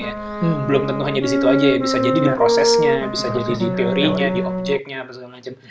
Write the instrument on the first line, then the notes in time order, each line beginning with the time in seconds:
bassoon
0.00 G#3
1.19 C#4
1.79 C4
2.37 A#3
3.00 G#3
3.58 F#3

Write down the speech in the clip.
ya Hmm. belum tentu hanya di situ aja ya bisa jadi di Ya. prosesnya bisa Di jadi di prosesnya, teorinya di teorinya. objeknya apa segala macam